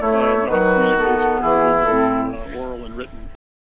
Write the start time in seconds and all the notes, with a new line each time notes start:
0.00 A3 E4 C#5
0.47 D#3 F#3 F#4 B4
0.96 B3 A4
1.40 E3 E4 G#4
1.84 A2 C4 A4